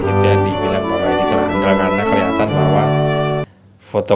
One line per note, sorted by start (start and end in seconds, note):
0.00 0.50 G2
0.00 0.49 B3
0.00 0.75 D4
0.00 0.50 G4
0.50 0.99 F#3
0.50 1.00 A3
0.50 1.48 D5
0.78 1.00 E4
1.00 1.24 B3
1.00 1.98 D4
1.00 1.49 F#4
1.25 1.50 A3
1.48 1.97 G3
1.48 2.00 B4
1.48 2.47 E5
1.97 2.46 A3
1.97 2.49 C#4
1.97 2.25 A4
2.25 2.49 E4
2.48 3.44 D3
2.48 3.44 A3
2.48 3.44 F#4
2.48 3.44 D5